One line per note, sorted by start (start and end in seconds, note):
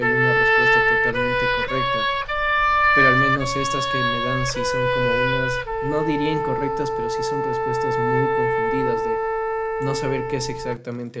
0.01 1.13 A4
1.13 1.67 B4
1.67 2.24 C#5
2.27 3.39 D5
3.39 4.52 C#5
4.54 5.65 B4
5.65 10.74 A4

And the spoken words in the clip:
haya una respuesta totalmente correcta pero al menos estas que me dan sí son como unas, no diría incorrectas, pero sí son respuestas muy confundidas de no saber qué es exactamente